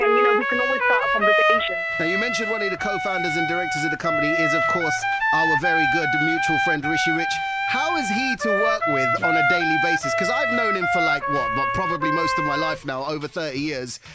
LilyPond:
\new Staff \with { instrumentName = "trumpet" } { \time 4/4 \tempo 4 = 150 gis'4 cis''4 b'8 cis''8 dis''4 | e''2. fis''4~ | fis''2 e''2 | fis''8 g''8 a''4 g''4 fis''4 |
g''4 fis''4 g''2~ | g''4 d''4 e''4 f''4 | g''4 e''2 f''4 | cis''2 c''2 | }